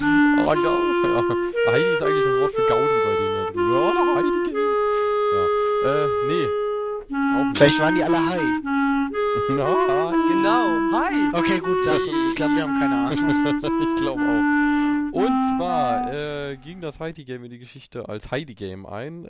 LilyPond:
\new Staff \with { instrumentName = "clarinet" } { \time 4/4 \tempo 4 = 119 d'4 f'2 ais'4 | g'4 a'2 f'4~ | f'4 gis'2.~ | gis'2 cis'4 dis'4 |
e'8 dis'8 cis'4 gis'4 fis'4 | e'2 d'8 e'8 fis'4 | e'8 d'8 cis'4 d'4 e'4 | d'2 c'4 b4 | }